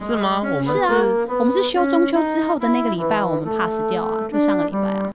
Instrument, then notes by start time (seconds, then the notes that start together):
bassoon
0.00 G#3
0.42 C#4
0.65 B3
0.87 A#3
1.27 B3
1.74 C#4
2.13 D#4
2.60 E4
2.97 E3
3.44 A3
4.31 D4
4.71 G3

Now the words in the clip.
是吗？我们是，是啊，我们是休中秋之后的那个礼拜，我们 pass 掉啊，就上个礼拜啊。